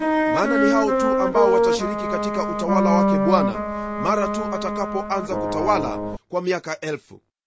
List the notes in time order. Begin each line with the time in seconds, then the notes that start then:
0.00 D#4
0.42 C#4
0.87 C4
1.33 A#3
1.78 G#3
2.66 G3
3.52 G#3
5.29 G#2